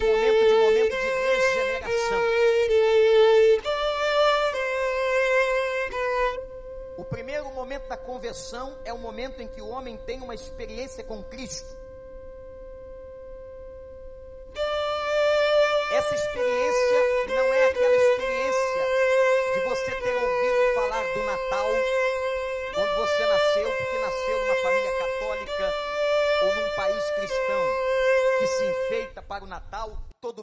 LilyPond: \new Staff \with { instrumentName = "violin" } { \time 4/4 \tempo 4 = 66 a'4 c''4 ais'4 a'4 | d''4 c''4. b'8 c''4~ | c''1~ | c''1 |
d''2 b'4 c''8 b'8 | c''2 b'4 c''4~ | c''4 d''4 c''2 | d''2 c''2 | }